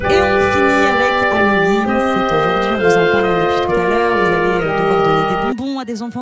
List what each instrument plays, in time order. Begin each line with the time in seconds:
0.00 tuba G3, saxophone G4, clarinet B4, oboe D5
0.88 tuba B3, clarinet D5
1.38 tuba G3
1.85 tuba C4, clarinet C5, oboe D#5
2.29 tuba A#3
2.78 tuba A3, saxophone F4, oboe F5
3.22 oboe D#5
3.67 tuba A#3, clarinet A#4, oboe D5
4.13 tuba G#3
4.60 tuba G3, saxophone G4, oboe D#5